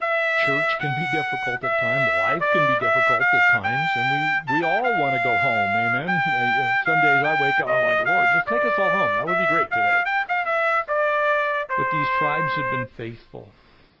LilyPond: \new Staff \with { instrumentName = "trumpet" } { \time 4/4 \tempo 4 = 149 e''2 fis''2 | e''2 d''4 e''4 | f''4 g''2 a''8 g''8 | f''2. g''4~ |
g''4 f''4 g''4 dis''4 | f''4 d''2 e''4 | f''4 g''8 f''8 e''4 d''4~ | d''4 c''2. | }